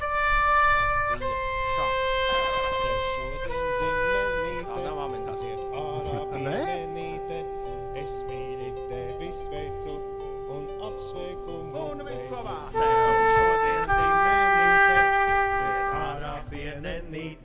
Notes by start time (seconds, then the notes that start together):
0.00 D5
1.20 C5
3.49 B4
4.63 G4
12.73 A4
13.87 G4